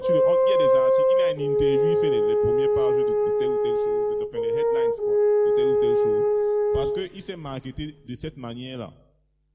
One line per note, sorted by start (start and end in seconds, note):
0.00 1.36 C5
1.36 4.29 G#4
4.34 4.98 A#4
4.98 7.05 G#4